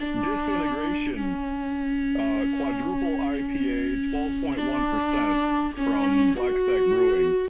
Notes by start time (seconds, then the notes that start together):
0.00 D4
1.15 C#4
4.57 D4
5.77 C#4
6.36 F#4